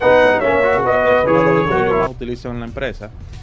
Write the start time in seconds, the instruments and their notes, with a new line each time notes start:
0.00 tuba B3, trombone D#4, horn B4, trumpet F#5
0.38 tuba A#3, horn C#5, trumpet E5
0.44 trombone C#4
0.62 trombone F#4
0.84 tuba B3, horn B4, trumpet D#5
1.25 tuba E3, trombone G#4, trumpet C#5
1.68 tuba F#3, trombone F#4, horn A#4
1.91 trombone E4